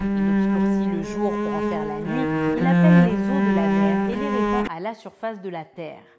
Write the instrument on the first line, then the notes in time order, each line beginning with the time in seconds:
cello
0.00 G3
1.03 G#3
2.05 D#3
2.60 F3
3.08 G3
4.14 G#3